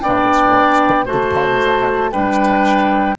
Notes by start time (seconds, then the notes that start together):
0.00 B3 D4 D5 G5
1.05 A3 F#4 C5 A5
2.11 G3 D4 B4 G5